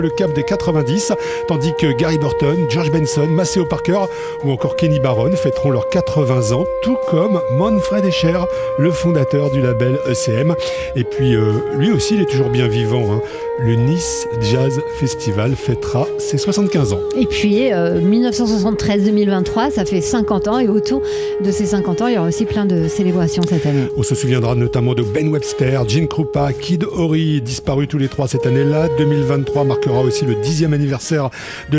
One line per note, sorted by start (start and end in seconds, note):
0.00 4.53 A#4
4.56 11.02 C5
11.02 13.28 G#4
13.30 15.56 A#4
15.58 28.31 G#4
28.33 29.43 A#4
29.43 30.56 G#4